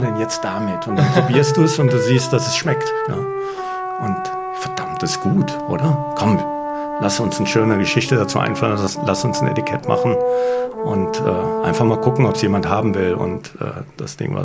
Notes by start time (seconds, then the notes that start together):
0.00 E4
0.88 F#4
1.32 A4
1.78 B4
2.17 E4
2.66 A4
3.11 G4
3.56 F#4
5.36 D4
8.04 C#4
8.93 D4
9.81 B3
10.73 A3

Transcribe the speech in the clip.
denn jetzt damit? Und dann probierst du es und du siehst, dass es schmeckt. Ja. Und verdammt, das ist gut, oder? Komm, lass uns eine schöne Geschichte dazu einfallen, lass, lass uns ein Etikett machen und äh, einfach mal gucken, ob es jemand haben will. Und äh, das Ding war